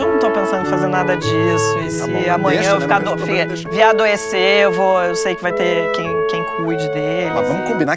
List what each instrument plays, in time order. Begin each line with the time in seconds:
0.00 tuba A3, trombone C#4, horn E4, trumpet A4
0.59 tuba D3, trombone D4, horn F#4
0.90 horn G#4, trumpet B4
1.19 tuba A2, trombone E4, horn A4, trumpet C#5
1.81 tuba E3, horn G#4, trumpet B4
3.64 tuba A3, horn A4, trumpet C#5
5.44 tuba G#3, horn B4, trumpet E5
6.04 tuba A3, horn A4, trumpet C#5
6.67 horn C#5, trumpet F#5
7.22 trombone D#4, horn B4
7.30 tuba B3
7.57 horn F#4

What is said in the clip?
eu não tô pensando em fazer nada disso. E se bom. amanhã Deixa, eu né? ficar vejo do... problema, vier adoecer, eu, vou, eu sei que vai ter quem, quem cuide dele. Mas vamos combinar